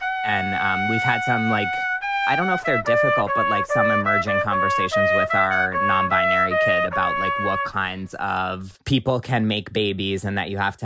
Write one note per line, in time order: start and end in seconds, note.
0.00 2.01 F#5
2.01 2.41 G5
2.41 2.61 F#5
2.64 2.84 E5
2.85 3.26 D5
3.27 3.67 C#5
3.69 4.04 D5
4.04 4.25 E5
4.27 4.47 D5
4.50 4.91 C#5
4.91 5.29 D#5
5.29 5.49 E5
5.50 5.70 F#5
5.72 6.10 C#5
6.10 6.50 E5
6.50 6.91 D#5
6.91 7.73 C#5